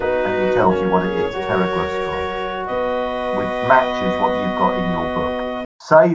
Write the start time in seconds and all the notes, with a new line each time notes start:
0.00 B3 D#4 F#4 B4
0.65 A#3 C#4 C#5
1.00 G#4
1.32 F#3 F#4 A#4
2.66 B3 B4 D#5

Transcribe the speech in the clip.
and he tells you what it is, Terraglustrod, which matches what you've got in your book. Say